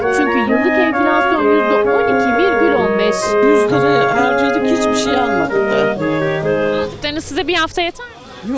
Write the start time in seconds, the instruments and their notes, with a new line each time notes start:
0.00 tuba A#3, horn F#4, trumpet C#5, clarinet F#5
0.23 horn F4, clarinet A#5
0.46 tuba C4, horn D#4, trumpet D#5, clarinet G#5
0.91 tuba C#4, horn F4, trumpet C#5, clarinet F5
1.17 horn F#4
1.37 tuba G#3, horn G#4, trumpet C5, clarinet D#5
1.84 tuba C#4, trumpet C#5, clarinet F5
2.08 tuba C4
2.27 tuba A#3, horn A#4
2.53 tuba G#3
2.77 tuba F#3, clarinet D#5
3.21 tuba G#3, horn G#4, trumpet C5
3.69 tuba C#3, trumpet C#5, clarinet F5
4.13 horn C#4, tuba C#4, trumpet G#4
4.59 tuba C4, horn D#4, clarinet D#5
5.04 tuba C#4, horn C#4, clarinet F5
5.48 tuba G3, horn A#3, trumpet A#4, clarinet D#5
5.96 tuba D#3, horn D#4, trumpet G#4, clarinet C#5
6.20 trumpet G4
6.42 tuba G#3, trumpet G#4, clarinet C5